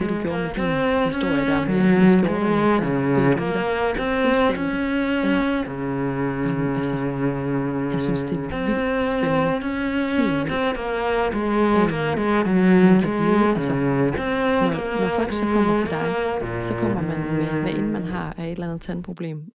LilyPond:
\new Staff \with { instrumentName = "cello" } { \time 4/4 \tempo 4 = 106 gis8 ais8 c'4 cis'4 fis4 | gis4 cis4 ais4 c'4 | cis'2 cis2~ | cis2. c'4~ |
c'4 cis'4. c'8 ais4 | gis4 ais8 gis8 fis4 gis4 | cis4 c'4 ais4 gis4 | ais4 ais,4 dis2 | }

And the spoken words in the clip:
det du gjorde med din historie der med, med skjorterne, der bed du i dig. Fuldstændig. Ja. Um, altså, jeg synes, det er vildt spændende. Helt vildt. Øhm, man kan vide, altså, når, når folk så kommer til dig, så kommer man med, hvad end man har af et eller andet tandproblem,